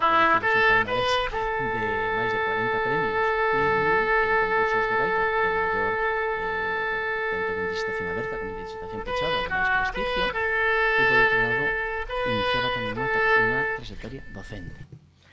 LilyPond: \new Staff \with { instrumentName = "oboe" } { \time 4/4 \tempo 4 = 139 e'4 a'4 b'4 a'4~ | a'1~ | a'1~ | a'1~ |
a'1~ | a'4 b'4 fis'4 b'4 | a'1 | b'2 a'2 | }